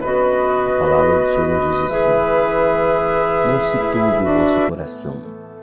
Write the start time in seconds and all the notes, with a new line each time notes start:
0.00 B3 F#4 B4 D#5
1.88 E3 G#4 E5
3.77 E4
4.23 D4 F#4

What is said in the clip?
A palavra do Senhor nos diz assim: Não se turbe o vosso coração.